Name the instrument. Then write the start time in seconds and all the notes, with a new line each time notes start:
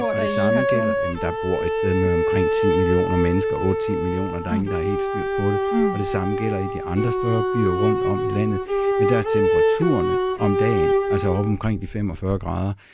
violin
0.00 C#5
1.14 A4
4.65 G4
6.94 F#4
8.66 G4
9.24 A4
9.81 F#4
10.37 G4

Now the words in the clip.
og det samme gælder, jamen der bor et sted med omkring 10 millioner mennesker, 8-10 millioner, der er mm. ingen, der er helt styr på det, mm. og det samme gælder i de andre større byer rundt om i landet, men der er temperaturerne om dagen, altså op omkring de 45 grader,